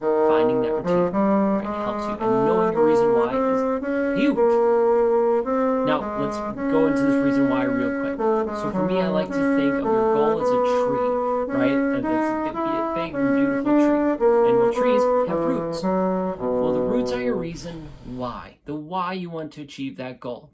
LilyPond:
\new Staff \with { instrumentName = "bassoon" } { \time 4/4 \tempo 4 = 110 dis4. f8 g4 gis4 | a4 ais4 c'4 cis'4 | ais2 c'4 gis4 | cis'2. a8 gis8 |
fis4 cis'4 a4 b4~ | b4 cis'4 dis'4 e'4 | cis'4 d'4 ais4 b4 | e4 fis4 b,2 | }